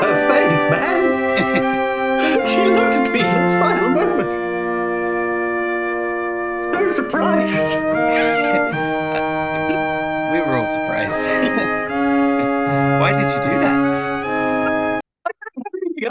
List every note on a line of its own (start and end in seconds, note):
0.00 0.84 B3
0.00 0.79 D4
0.00 2.39 G4
0.00 0.82 D5
0.81 3.17 C4
0.81 2.42 C4
0.81 1.61 E5
1.62 2.38 G5
2.38 3.19 A3
2.38 3.18 F4
2.38 3.96 F5
3.17 3.97 F3
3.17 7.12 F4
3.17 3.97 A4
3.97 6.73 A#3
3.97 11.07 A#4
3.97 7.14 D5
6.75 7.14 G#3
7.14 7.53 G3
7.14 8.35 D#4
7.14 7.94 D#5
7.53 7.93 D#3
7.94 8.72 A#3
7.94 8.72 F5
8.35 8.70 D4
8.70 11.09 D#3
8.70 11.86 D#4
8.70 11.08 G5
11.08 11.90 C4
11.08 15.01 G#4
11.08 11.87 D#5
11.87 14.24 C#4
11.87 12.66 C#4
11.87 13.83 F5
12.66 13.45 C#3
13.49 14.23 C#4
13.83 14.23 F#5
14.23 15.01 C4
14.23 15.01 D#4
14.23 15.01 G#5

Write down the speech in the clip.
her face, man. She looked at me in this final moment. So surprised. Uh, we were all surprised. Why did you do that? Everything